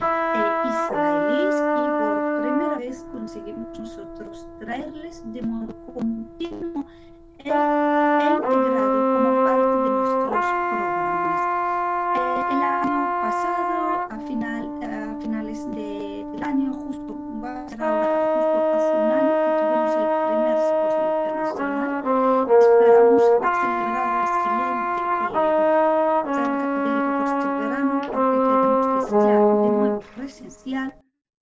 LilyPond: \new Staff \with { instrumentName = "trombone" } { \time 4/4 \tempo 4 = 64 e'4 d'2 e'4~ | e'1 | d'4 c'2 f'4~ | f'2. d'4~ |
d'2. dis'4~ | dis'2. cis'8 c'8 | ais4 f'2 dis'4 | cis'2 c'4 gis4 | }